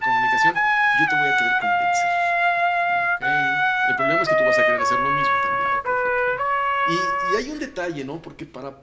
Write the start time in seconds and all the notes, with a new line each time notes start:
0.00 A5
0.54 G#5
1.07 F#5
1.61 F5
3.21 F#5
3.98 E5
4.26 D#5
4.78 C#5
5.85 B4
6.38 C#5